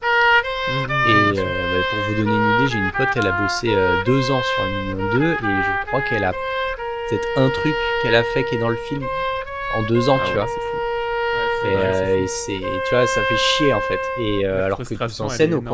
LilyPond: \new Staff \with { instrumentName = "oboe" } { \time 4/4 \tempo 4 = 133 ais'4 c''4 d''4 c''4~ | c''4 ais'4 gis'8 g'8 f'4 | ais'4 c''2 ais'8 gis'8 | g'4 gis'4 c''4 ais'4~ |
ais'1 | c''4 cis''4 c''4 ais'4~ | ais'1 | c''1 | }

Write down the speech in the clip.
Mhm, ouais, Et euh, bah, pour vous donner une idée, j'ai une pote, elle a bossé euh, deux ans sur un million 2 et je crois qu'elle a peut-être un truc qu'elle a fait qui est dans le film en deux ans, Ah tu ouais, vois. c'est fou. Ouais, c'est Et, ouais, euh, c'est et c'est, tu vois, ça fait chier en fait. Et euh, alors que tous en scène, au énorme.